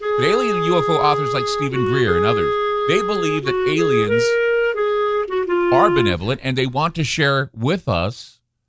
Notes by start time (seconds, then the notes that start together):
0.00 G#4
1.71 F#4
2.05 G#4
3.42 F#4
3.75 G#4
4.08 A#4
4.74 G#4
5.28 F#4
5.46 F4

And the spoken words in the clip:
But alien and UFO authors like Stephen Greer and others, they believe that aliens are benevolent and they want to share with us